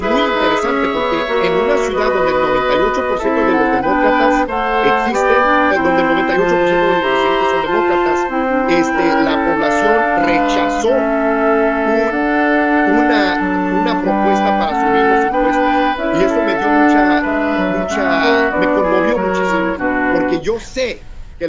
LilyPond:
<<
  \new Staff \with { instrumentName = "flute" } { \time 4/4 \tempo 4 = 94 e''2. dis''4~ | dis''4 e''8 fis''8 g''4 fis''4 | g''2 a''4 ais''4 | a''4 g''2 f''4~ |
f''4 e''2 fis''4~ | fis''4 a''4 g''4 fis''4 | g''4 e''4 fis''4 e''4~ | e''4 d''4 cis''4 b'4 | }
  \new Staff \with { instrumentName = "oboe" } { \time 4/4 b'4 cis''2 b'4~ | b'4 a'4 b'4 c''4 | d''4 c''2.~ | c''2 ais'8 a'4. |
b'4 a'2.~ | a'2 b'4 a'4 | b'4. a'4. b'4 | fis'4. gis'8 ais'4 fis'4 | }
  \new Staff \with { instrumentName = "clarinet" } { \time 4/4 gis'2 fis'2~ | fis'4 e'4 d'4 a'4 | g'8 d'8 e'4 f'4 g'4 | f'4 e'16 d'16 e'4. d'4~ |
d'4 cis'2 d'4~ | d'2. cis'4 | d'4 e'4 d'2 | cis'4 d'8 e'8 fis'8 e'8 d'4 | }
  \new Staff \with { instrumentName = "bassoon" } { \time 4/4 e'8 dis'8 cis'8 b8 ais4 b4~ | b4 c'4 b4 a4 | b4 c'4 f4 e'4 | f'4 c'4 cis'4 d'4 |
gis4 a2 d'4~ | d'4 fis4 g4 a4 | b4 cis'4 d'4 gis8 fis8 | gis8 ais8 b4 fis4 b,4 | }
>>